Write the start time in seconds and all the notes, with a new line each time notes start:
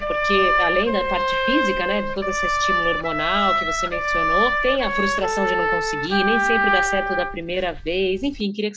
0.00 D5
0.86 C5
2.21 D5
3.03 E5
3.91 D5
4.79 C#5
5.21 A4
6.09 G4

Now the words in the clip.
Porque além da parte física, né, de todo esse estímulo hormonal que você mencionou, tem a frustração de não conseguir, nem sempre dá certo da primeira vez enfim, queria que